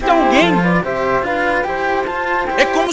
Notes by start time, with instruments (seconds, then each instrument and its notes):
0.00 cello C4 E4, flute G4 C5
0.40 cello F3 F4, flute A4
0.62 flute B4 D5
0.83 cello C3 G4, flute C5 E5
1.21 cello D4 F4, flute B4 F5
1.63 cello E4 G4, flute C5 G5
2.05 cello F4, flute A5
2.46 cello E4 G4, flute G5